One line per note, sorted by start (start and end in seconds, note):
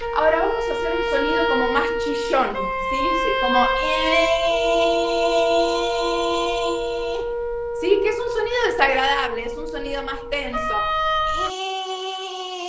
0.00 2.50 A#4
2.53 4.50 C5
4.50 10.50 A#4
10.52 11.50 D#5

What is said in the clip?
Ahora vamos a hacer un sonido como más chillón, ¿sí? Como... ¿Sí? Que es un sonido desagradable, es un sonido más tenso.